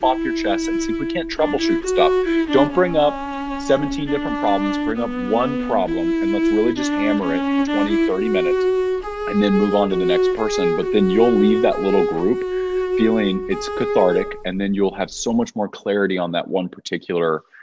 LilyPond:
\new Staff \with { instrumentName = "viola" } { \time 4/4 \tempo 4 = 133 e'2. d'8 e'8 | fis'4 e'8 d'8 cis'2~ | cis'4 d'2 b4~ | b4 e'2 d'4 |
cis'4 d'8 e'8 fis'2 | gis'2 fis'4 gis'4 | fis'2 gis'4 fis'4~ | fis'2 gis'2 | }